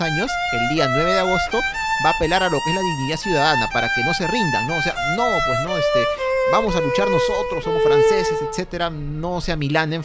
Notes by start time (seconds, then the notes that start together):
0.00 G5
0.26 F5
0.76 E5
1.24 F5
1.51 G5
1.73 A5
2.22 A#5
3.22 A5
3.70 G5
4.22 A5
4.68 G5
4.95 F5
5.18 E5
5.67 D5
6.17 C5
6.67 B4
7.63 A4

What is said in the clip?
años, el día 9 de agosto, va a apelar a lo que es la dignidad ciudadana para que no se rindan, ¿no? O sea, no, pues no, este, vamos a luchar nosotros, somos franceses, etcétera, no se amilanen